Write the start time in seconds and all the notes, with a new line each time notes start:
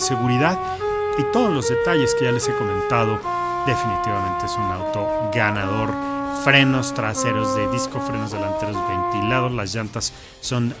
0.00 F#4
0.79 G#4
1.61 A#4
2.41 G#4
3.23 F4
4.78 D#4
5.57 C#4
7.13 C4
7.90 C#4
8.34 D#4
8.73 F4